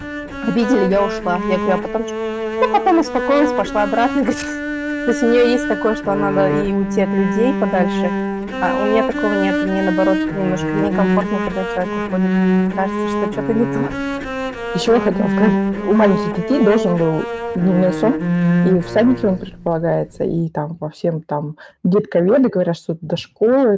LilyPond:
\new Staff \with { instrumentName = "cello" } { \time 4/4 \tempo 4 = 99 d'8 cis'8 b8 a8 gis4 a4~ | a4 b4 cis'4 d'4~ | d'2 d4 g4~ | g2 c'4 d'4 |
dis'4 dis4 fis8 gis8 ais8 gis8 | fis4 gis4 cis4 cis'8 c'8 | ais8 gis8 g4 gis4 a4 | ais4 dis4 f4 ais,4 | }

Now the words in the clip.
обидели, я ушла. Я говорю, а потом что? Ну, потом успокоилась, пошла обратно. Говорит. То есть у нее есть такое, что надо ей уйти от людей подальше. А у меня такого нет. Мне, наоборот, немножко некомфортно, когда человек уходит. Кажется, что что-то не то. Еще я хотела сказать, у маленьких детей должен был дневной сон, и в садике он предполагается, и там во всем там детковеды говорят, что до школы,